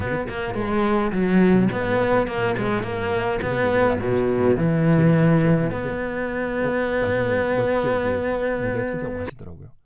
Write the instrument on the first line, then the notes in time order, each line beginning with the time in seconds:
cello
0.00 B3
0.28 A#3
0.54 G#3
1.11 F#3
1.72 B3
2.27 A#3
2.57 G#3
2.82 A#3
3.41 B3
3.99 B2
4.57 E3
5.70 B3